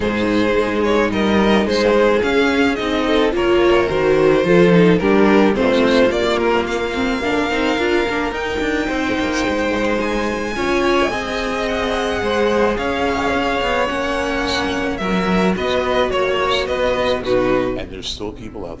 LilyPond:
<<
  \new Staff \with { instrumentName = "violin" } { \time 4/4 \tempo 4 = 108 c''4. cis''8 dis''4 c''4 | f''4 dis''4 cis''4 c''4~ | c''4 ais'4 c''4 d''8 ais'8 | f''2. g''4~ |
g''2 gis''2~ | gis''4 fis''2 f''4~ | f''4 fis''2 e''4 | dis''4 cis''4 dis''4 b'4 | }
  \new Staff \with { instrumentName = "violin" } { \time 4/4 gis'2 ais'4 gis'4~ | gis'4. a'8 ais'2 | a'4 g'4 f'2~ | f'4 ais'2. |
c''2. cis''4 | dis''2 c''4 cis''4~ | cis''2. ais'4 | b'4 cis''4 b'4 fis'4 | }
  \new Staff \with { instrumentName = "viola" } { \time 4/4 dis'1 | cis'4 dis'4 f'4 fis'4 | f'8 dis'8 d'4 c'4 ais4~ | ais8 c'8 d'8 dis'8 f'8 d'8 dis'4~ |
dis'2. f'4 | gis'1~ | gis'4 cis'2 fis'4~ | fis'2. dis'4 | }
  \new Staff \with { instrumentName = "cello" } { \time 4/4 gis,4 gis4 g4 gis4 | cis'4 c'4 ais4 dis4 | f4 g4 a4 ais4~ | ais4. c'8 d'8 ais8 dis'8 d'8 |
c'8 ais8 gis2 cis'4 | c'2 gis4 cis'4~ | cis'8 b8 ais2 fis4 | b4 ais4 b4 b,4 | }
>>